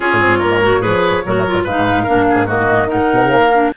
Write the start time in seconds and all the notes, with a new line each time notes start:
0.00 C#4 F4 G#4 C#5
0.19 C4
0.38 A#3 A#4
0.62 F#4
0.81 F3 G#4 B4
1.25 F#3 F#4 A#4
1.47 F4
1.63 G#3 D#4 B4 F5
2.03 A#3 D4 A#4
2.30 G#4
2.46 D#3 A#3 F#4 D#5
2.87 D#4 A#4 F#5
3.30 A#3 F5
3.54 D4